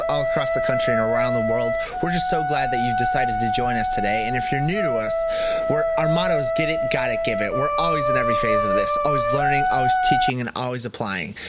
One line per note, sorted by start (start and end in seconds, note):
0.00 1.87 E5
1.90 4.69 F#5
4.69 7.50 E5
7.50 9.38 D5
9.38 10.30 F#5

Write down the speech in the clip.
all across the country and around the world. We're just so glad that you've decided to join us today. And if you're new to us, our motto is get it, got it, give it. We're always in every phase of this, always learning, always teaching, and always applying.